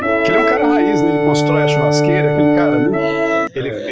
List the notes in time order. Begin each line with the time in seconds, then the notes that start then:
0.00 C#4 E4 A4 E5
0.57 D4 F#5
1.17 D3
2.36 D4
2.89 C#4 E4 E5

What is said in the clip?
Que ele é um cara raiz, né? Ele constrói a churrasqueira, aquele cara, né? é, Ele, É.